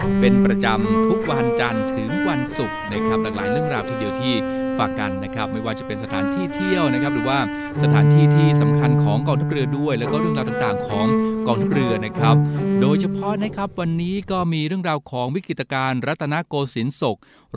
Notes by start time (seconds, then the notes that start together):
0.00 G3
0.83 A3
1.26 A#3
1.68 C4
2.08 D4
2.50 D#4
2.94 A3
3.36 B3
3.78 C4
6.08 C#4
6.49 D4
7.75 D3
10.08 A3
10.48 B3
10.91 A3
11.53 G3
11.75 F#3
12.17 D3
12.57 G3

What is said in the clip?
เป็นประจำทุกวันจันทร์ถึงวันศุกร์นะครับหลากหลายเรื่องราวทีเดียวที่ฝากกันนะครับไม่ว่าจะเป็นสถานที่เที่ยวนะครับหรือว่าสถานที่ที่สำคัญของกองทัพเรือด้วย แล้วก็เรื่องราวต่างๆ ของกองทัพเรือนะครับโดยเฉพาะนะครับวันนี้ก็มีเรื่องราวของวิกฤตการณ์รัตนโกสินทร์ศก